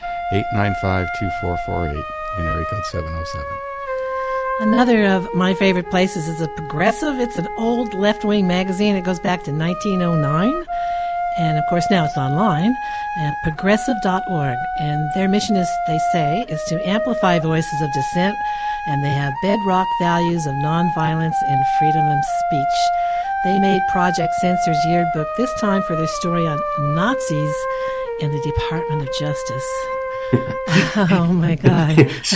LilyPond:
\new Staff \with { instrumentName = "flute" } { \time 4/4 \tempo 4 = 62 f''2 dis''4 cis''4 | c''4 ais'4 gis'2~ | gis'2 dis''4 f''4~ | f''8 fis''8 gis''4 fis''2 |
f''4 dis''4 gis''2 | ais''4 gis''4 g''4 f''4 | g''4 f''4 dis''4 d''4 | c''4 ais'4 c''2 | }